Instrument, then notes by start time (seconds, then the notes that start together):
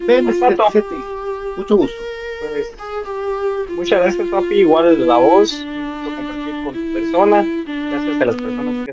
viola
0.00 F4
0.62 G4
1.81 A#4
2.78 G#4
3.04 G4
3.68 F4
4.87 E4
5.50 D4
6.73 E4
7.66 D4
8.26 B3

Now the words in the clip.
BM77? Mucho gusto. Pues muchas gracias, papi. Igual la voz, un gusto compartir con tu persona. Gracias a las personas que